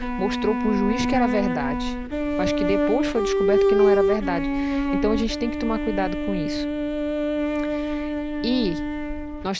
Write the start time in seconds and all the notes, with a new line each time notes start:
0.00 B3
2.10 D4
3.14 G4
4.20 C#4
5.28 D4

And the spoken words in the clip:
mostrou para o juiz que era verdade, mas que depois foi descoberto que não era verdade. Então a gente tem que tomar cuidado com isso. E nós